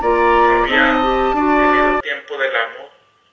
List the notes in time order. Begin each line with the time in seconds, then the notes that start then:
0.00 A#3 F4 D5 A#5
0.66 C4 D#4 D#5 A5
1.03 G4
1.32 D4 F#4 D5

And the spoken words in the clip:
no había tenido tiempo del amor